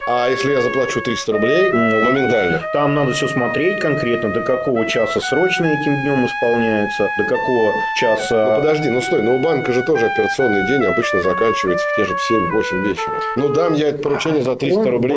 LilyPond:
\new Staff \with { instrumentName = "trumpet" } { \time 4/4 \tempo 4 = 139 cis''2. dis''4 | e''4 fis''4 dis''2~ | dis''2. e''4 | fis''4 gis''2.~ |
gis''4 a''2 fis''4~ | fis''2. g''4 | fis''4 e''8 d''8 cis''4 d''4 | cis''4 b'4 a'4 gis'4 | }